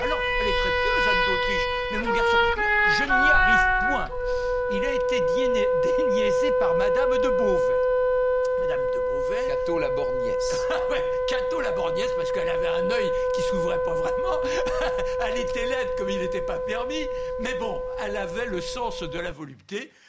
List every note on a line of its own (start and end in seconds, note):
0.00 2.03 B4
2.05 2.56 A#4
2.56 3.07 G#4
3.07 4.09 F#4
4.09 19.32 B4